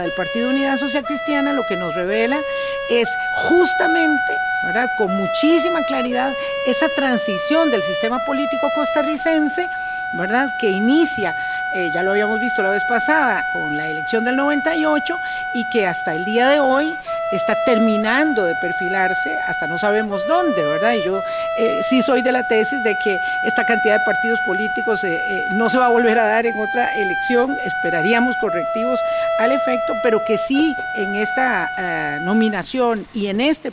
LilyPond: \new Staff \with { instrumentName = "clarinet" } { \time 4/4 \tempo 4 = 59 cis''4 e''4 cis''4 fis''4~ | fis''4 e''4 cis''4 d''4 | e''4 fis''2.~ | fis''1~ |
fis''8. e''4 fis''2 d''16~ | d''8. e''4 fis''2~ fis''16~ | fis''2 g''4 fis''4 | e''2 fis''2 | }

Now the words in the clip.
del Partido Unidad Social Cristiana lo que nos revela es justamente con muchísima claridad esa transición del sistema político costarricense ¿verdad? que inicia, eh, ya lo habíamos visto la vez pasada, con la elección del 98 y que hasta el día de hoy está terminando de perfilarse, hasta no sabemos dónde, ¿verdad? Y yo eh, sí soy de la tesis de que esta cantidad de partidos políticos eh, no se va a volver a dar en otra elección, esperaríamos correctivos al efecto, pero que sí en esta nominación y en este